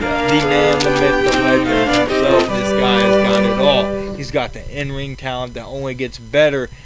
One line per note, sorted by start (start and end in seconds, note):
0.00 0.42 A#3
0.00 1.24 D4
0.00 0.42 A#4
0.00 0.83 F5
0.42 1.25 B3
0.42 0.81 G#4
0.81 1.64 G4
0.81 1.64 G5
1.25 1.66 C4
1.25 1.85 D#4
1.64 1.87 A3
1.64 1.88 C5
1.64 2.05 F5
1.85 2.07 B3
1.85 2.06 D4
1.85 2.07 D5
2.06 2.48 C4
2.06 2.26 D#4
2.06 2.28 G4
2.06 2.49 D#5
2.26 2.47 F4
2.26 2.47 A4
2.47 4.14 G3
2.47 4.14 G4
2.47 4.12 B4
2.47 4.14 D5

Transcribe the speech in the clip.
Yeah. The man, the myth, the legend himself. This guy has got it all. He's got the in-ring talent that only gets better